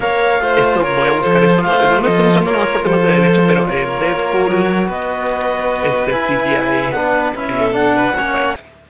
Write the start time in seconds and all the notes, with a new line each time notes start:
0.00 A#3 A#4 C#5 F5
0.40 A3 F4 C5
0.81 A#3 A#4 C#5
1.21 F3 A4 C5
1.61 A3 C5 F5
2.01 F3 A4 D#5
2.45 A#3 A#4 C#5
2.84 F3 A4 C5
3.66 A#3 A#4 C#5
4.48 F#3 F#4
4.87 B3 B4 D#5
6.10 E4 G#5
6.90 B3 D4 F#5
7.35 C#4 E4 E5
7.58 A4
7.71 D4 F#5
7.96 B4
8.16 A#3 C#4 C#5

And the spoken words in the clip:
esto voy a buscar esto. No, lo estoy mostrando nomás por temas de derecho, pero eh, Deadpool, este CGI em, fight.